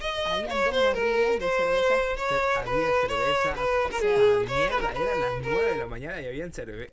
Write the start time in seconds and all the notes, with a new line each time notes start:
0.00 D#5
0.49 C#5
0.72 C5
0.93 A#4
1.39 C5
2.17 C#5
2.66 B4
3.08 C#5
3.56 B4
3.91 A#4
4.00 G#4
4.48 C#5
4.70 B4
4.80 A#4
4.94 B4
5.43 A#4